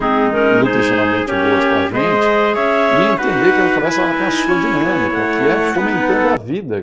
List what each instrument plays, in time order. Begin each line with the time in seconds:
0.00 cello G#3, clarinet C4 G#4, trumpet D#4
0.32 clarinet C#4 A#4
0.63 clarinet D#4 C5, trumpet G#4
1.25 cello A#3, clarinet C#4 C#5, trumpet G4
1.91 cello G#3, clarinet G#4 D#5, trumpet C5
2.54 cello C#4, trumpet C#5, clarinet E5
3.17 cello D#4, clarinet F#4 F#5, trumpet B4
3.82 cello E4, clarinet E4 G#5
4.17 cello D#4
4.48 cello C#4, trumpet C#5
4.82 cello B3
5.11 cello A3, clarinet F#5
5.76 cello B3, clarinet D#4, trumpet B4
6.08 trumpet A4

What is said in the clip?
nutricionalmente boas para a gente e entender que a floresta ela tem a sua dinâmica, que é fomentando a vida